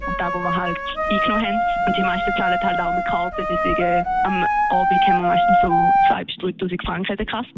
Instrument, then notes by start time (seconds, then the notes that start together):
flute
0.00 C#5
0.95 D#5
1.43 F5
3.32 D#5
3.79 F5
4.03 F#5
4.25 G#5
4.72 G5
5.21 F5
5.69 G5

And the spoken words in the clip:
Und da, wo wir halt eingenommen haben. Und die meisten zahlen halt auch mit Karte. Deswegen am Abend haben wir meistens so 2.000 bis 3.000 Franken in der Kasse.